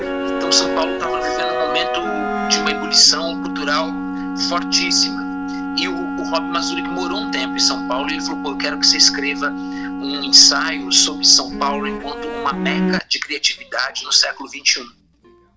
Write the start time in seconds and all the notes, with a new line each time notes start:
0.00 A#3 C#4 F#4 C#5
1.00 B3 D#5
2.00 G#3 G#4 F5
3.00 F#3 C#4 A#4 F#5
11.51 G#3
12.01 A#3
12.51 F#3 D#4